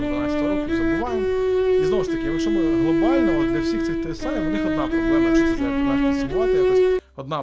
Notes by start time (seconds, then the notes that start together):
0.00 D4
0.68 E4
1.07 F#4
2.07 E4
4.21 D#4
4.90 E4
5.57 C#4
6.30 F#4